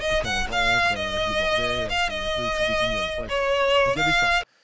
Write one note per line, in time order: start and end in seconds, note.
0.00 0.23 D#5
0.24 0.47 F#5
0.51 0.95 F5
0.95 1.88 D#5
1.89 2.09 F5
2.09 3.26 D#5
3.29 3.96 C#5
3.96 4.42 F5